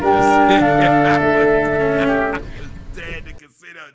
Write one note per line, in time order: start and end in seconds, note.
0.00 0.60 G3
0.00 1.79 D4
0.00 0.59 A#4
0.00 0.60 G5
0.60 1.19 D3
0.60 2.06 A4
0.60 1.19 F5
1.19 2.38 A3
1.19 2.36 E5
1.79 2.38 C#4
2.06 2.36 G4